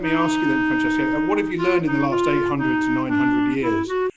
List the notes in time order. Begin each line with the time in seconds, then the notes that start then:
0.00 D#4
1.55 F4
1.83 D#4
2.08 F4
2.55 D#4
3.05 D4
3.60 E4
3.86 F#4